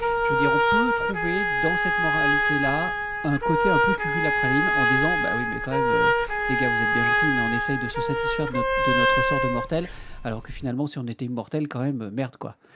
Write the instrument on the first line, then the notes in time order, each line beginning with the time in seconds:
oboe
0.00 A#4
1.13 G#4
3.41 A#4
3.98 G#4
5.70 A#4
6.28 G#4
7.94 A#4
8.53 C5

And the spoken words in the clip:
Je veux dire, on peut trouver dans cette moralité-là un côté un peu cuculapraline en disant bah oui mais quand même euh, les gars vous êtes bien gentils mais on essaye de se satisfaire de notre, de notre sort de mortel alors que finalement si on était immortel quand même euh, merde quoi